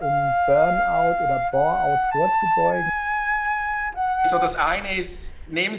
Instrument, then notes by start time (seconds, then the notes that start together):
flute
0.00 F5
1.51 F#5
2.11 A5
2.72 G#5
3.93 F#5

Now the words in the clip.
um Burnout oder Boreout vorzubeugen? So, das eine ist, nehmen